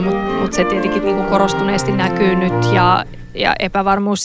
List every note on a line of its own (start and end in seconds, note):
0.00 0.26 G3
0.00 0.26 A#3
0.00 0.49 G4
0.00 0.50 D#5
0.26 0.52 A3
0.26 0.50 C4
0.51 0.76 A#3
0.51 1.49 D4
0.51 1.00 F4
0.51 0.76 D5
0.76 0.99 A3
0.76 1.00 C5
0.99 1.23 G3
0.99 1.99 G4
0.99 1.98 A#4
1.26 1.50 F3
1.49 1.74 D#3
1.49 2.46 C4
1.75 1.99 C3
1.98 2.47 F3
1.98 2.98 F4
1.98 2.47 A4
2.46 2.97 A#2
2.46 2.95 D4
2.46 2.98 A#4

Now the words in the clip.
mutta, mutta se tietenkin niin korostuneesti näkyy nyt ja, ja epävarmuus